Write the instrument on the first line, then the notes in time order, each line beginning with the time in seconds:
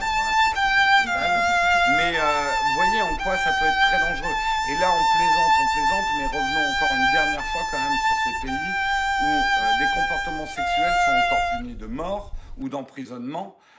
violin
0.00 A5
0.55 G5
1.06 F5
2.12 A5
3.18 G5
4.22 A5
6.32 G5
7.38 A5
8.46 G5
10.56 F5